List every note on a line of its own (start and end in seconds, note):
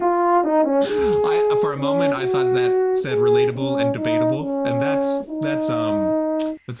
0.00 0.44 F4
0.44 0.64 D#4
0.64 0.85 C#4
0.85 1.72 G#4
1.76 2.17 C#4
2.17 3.05 F#4
3.07 3.51 G#4
3.55 3.95 C#4
3.95 4.37 D#4
4.37 5.25 C#4
5.27 6.57 D#4